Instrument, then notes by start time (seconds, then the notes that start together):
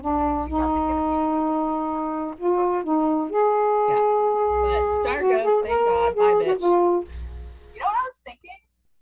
saxophone
0.00 D4
0.47 D#4
2.37 F4
2.83 D#4
3.30 G#4
5.16 F#4
5.41 G#4
5.67 A#4
6.14 G#4
6.44 F#4
6.58 F4